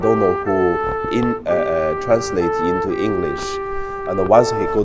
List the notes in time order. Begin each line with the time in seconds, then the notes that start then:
0.01 G4
0.46 A4
1.47 G4
2.40 A4
2.88 G4
4.32 A4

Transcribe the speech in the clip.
don't know who in, uh, uh, translate into English. And once he go